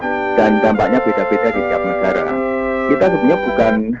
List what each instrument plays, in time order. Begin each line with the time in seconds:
0.00 tuba B3, trombone D4, horn G4, trumpet G5
0.74 tuba A3, trombone A4, horn C5, trumpet F5
1.53 tuba B3, trombone G4, horn D5
2.27 tuba C4, horn C5, trumpet E5
3.02 tuba G3, trombone D4, horn B4, trumpet G5
3.46 trombone E4